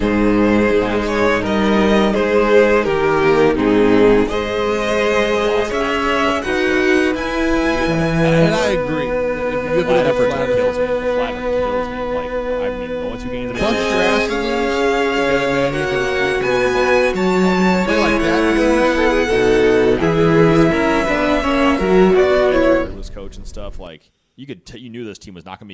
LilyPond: <<
  \new Staff \with { instrumentName = "violin" } { \time 4/4 \tempo 4 = 84 c''4. cis''8 dis''4 c''4 | ais'4 gis'4 dis''2 | e''4 fis''4 gis''2 | fis''1~ |
fis''2. gis''4 | f''2 fis''4 gis''4 | a''4 gis''8 fis''2~ fis''8 | e''2. d''8 cis''8 | }
  \new Staff \with { instrumentName = "violin" } { \time 4/4 gis'2 ais'4 gis'4 | g'4 dis'4 c''2 | cis''4 b'2.~ | b'1~ |
b'2. dis''4 | cis''2. b'4 | cis''2 b'8 a'16 gis'16 a'4 | gis'4 ais'8 b'8 cis''8 ais'8 fis'4 | }
  \new Staff \with { instrumentName = "viola" } { \time 4/4 dis'1~ | dis'8 ais8 c'4 gis'2~ | gis'4 fis'4 e'2 | dis'1~ |
dis'2. gis'4~ | gis'2 fis'2~ | fis'4 e'2 dis'4 | e'4. d'8 cis'8 fis'4 e'8 | }
  \new Staff \with { instrumentName = "cello" } { \time 4/4 gis,4 gis4 g4 gis4 | dis4 gis,4 gis2 | cis'4 dis'4 e'4 e4 | b1~ |
b2. c'4 | cis'2 ais4 b4 | fis4 gis8 a8 b4 b,4 | e4 cis'8 b8 ais8 fis8 b4 | }
>>